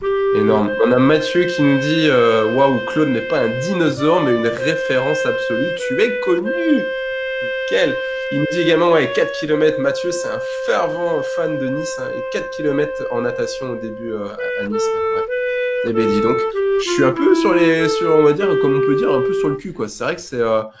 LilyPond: \new Staff \with { instrumentName = "clarinet" } { \time 4/4 \tempo 4 = 98 g'4 c''2.~ | c''2~ c''8 d''4 c''8~ | c''4. b'4 c''4.~ | c''2~ c''8 cis''4 c''8~ |
c''1~ | c''2.~ c''8 b'8 | a'4 b'4 a'4 g'8 f'8 | e'4 a'4 g'2 | }